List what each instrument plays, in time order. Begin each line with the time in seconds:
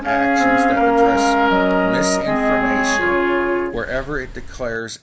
0.00 clarinet C#4, bassoon C#4, oboe G#4, flute F5
0.38 bassoon C4
0.75 bassoon A#3, oboe A#4
1.13 bassoon G#3
1.49 bassoon F#3, flute D#5
2.25 bassoon G#3, clarinet C4, oboe G#4
2.60 flute C#5
2.98 bassoon C#3, clarinet F4